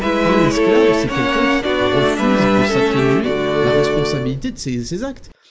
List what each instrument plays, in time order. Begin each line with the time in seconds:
0.00 cello G#3, viola E4, violin B4 E5
0.50 cello A3, violin A4 C#5
1.08 cello A#3, viola C#4, violin C#5 F#5
1.62 cello B3, viola D4, violin F#4 D5
1.91 cello A3
2.15 cello G3, violin B4 E5
2.68 cello A3, viola C#4, violin A4
2.96 violin G4
3.23 cello D3, viola A3, violin F#4 D5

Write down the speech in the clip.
Un esclave, c'est quelqu'un qui refuse de s'attribuer la responsabilité de ses, ses actes.